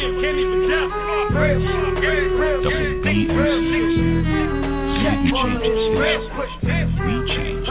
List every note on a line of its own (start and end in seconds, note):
0.00 0.90 F#4
0.90 1.33 G#4
1.33 3.12 F#4
3.13 4.24 E4
4.24 4.46 D#4
4.48 5.38 C#4
5.38 5.59 B3
5.59 6.27 A3